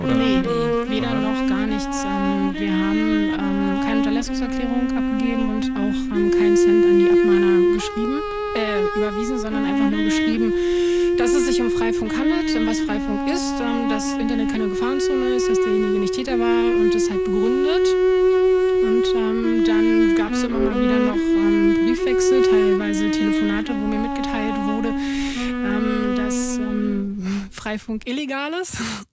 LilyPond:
\new Staff \with { instrumentName = "viola" } { \time 4/4 \tempo 4 = 71 c'8 ais8 c'4 cis'4 dis'4 | cis'4 c'2~ c'16 f'8.~ | f'4~ f'16 gis'2 cis'8 dis'16~ | dis'16 f'2 dis'4 cis'8.~ |
cis'4~ cis'16 fis'2 f'8.~ | f'16 fis'2~ fis'8. e'4 | b16 c16 b8 e'4 fis'4 dis'4 | cis'2 b2 | }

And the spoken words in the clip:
Oder? Nee, nee. weder Sondern? noch gar nichts. Ähm, wir haben ähm, keine Unterlassungserklärung abgegeben und auch ähm, keinen Cent an die Abmahner geschrieben, äh, überwiesen, sondern einfach nur geschrieben, dass es sich um Freifunk handelt, was Freifunk ist, ähm, dass Internet keine Gefahrenzone ist, dass derjenige nicht Täter war und das halt begründet. Und ähm, dann gab es immer mal wieder noch ähm, Briefwechsel, teilweise Telefonate, wo mir mitgeteilt wurde, ähm, dass ähm, Freifunk illegal ist.